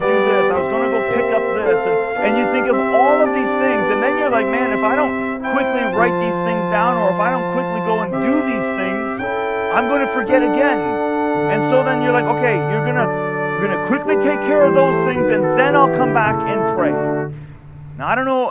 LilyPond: <<
  \new Staff \with { instrumentName = "trumpet" } { \time 4/4 \tempo 4 = 111 d''4 e''2 f''4~ | f''4 e''4 d''2 | e''2 g''4 a''4~ | a''2. e''4~ |
e''4 g''2 fis''4~ | fis''1 | d''2 b'4 c''4 | b'8 a'8 g'4 a'4 fis'4 | }
  \new Staff \with { instrumentName = "horn" } { \time 4/4 g'2. a'4 | g'1~ | g'2 c''2~ | c''1~ |
c''4 a'2.~ | a'1~ | a'2 g'2 | fis'4 e'2 d'4 | }
  \new Staff \with { instrumentName = "trombone" } { \time 4/4 b4 c'2. | d'4 c'4 d'2 | c'2 e'4 f'4~ | f'2. g'4~ |
g'4 e'2 d'4~ | d'1~ | d'2. g8 a8 | b2 a2 | }
  \new Staff \with { instrumentName = "tuba" } { \time 4/4 g4 c'4 ais4 a4 | b4 c'2 b4 | c'2. f4~ | f2. c'4~ |
c'4 cis'2 d'4~ | d'4 d2. | fis2 g4 e4 | dis4 e8 d8 cis4 d4 | }
>>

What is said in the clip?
do this. I was going to go pick up this. And, and you think of all of these things. And then you're like, man, if I don't quickly write these things down or if I don't quickly go and do these things, I'm going to forget again. And so then you're like, okay, you're going to, we're going to quickly take care of those things and then I'll come back and pray. Now, I don't know